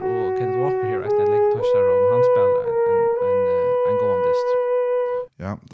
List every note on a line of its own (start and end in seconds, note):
0.00 1.04 F#4
1.04 1.57 G#4
1.58 2.64 B4
2.64 3.16 A#4
3.16 5.27 B4